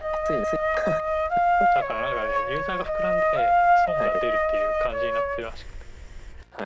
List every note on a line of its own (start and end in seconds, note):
0.00 1.29 D#5
1.30 1.81 F5
1.81 2.84 C#5
2.84 3.36 D#5
3.36 3.86 F5
3.86 4.90 D#5
4.91 5.42 C#5